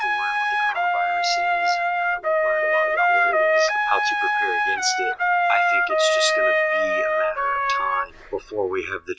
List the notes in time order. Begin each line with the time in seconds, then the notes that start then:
0.00 G#5
0.74 F5
2.23 D#5
2.96 F5
3.32 D#5
3.68 G#5
4.77 F#5
5.19 F5
5.89 D#5
7.35 C#5